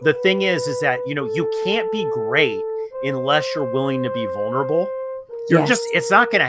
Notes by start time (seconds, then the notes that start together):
0.00 B4
1.17 A4
2.91 C5
5.29 A#4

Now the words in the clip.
the thing is, is that, you know, you can't be great unless you're willing to be vulnerable. You're yes. just it's not going to